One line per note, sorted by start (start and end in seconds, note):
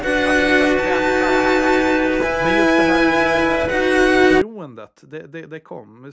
0.00 0.79 D4
0.00 2.20 F#4
0.00 4.41 B4
0.00 0.76 F#5
0.77 2.21 D#4
0.77 2.22 A5
2.21 3.67 E4
2.21 3.69 E4
2.21 3.68 G#5
3.68 4.41 D#4
3.68 4.41 F#4
3.68 4.41 F#5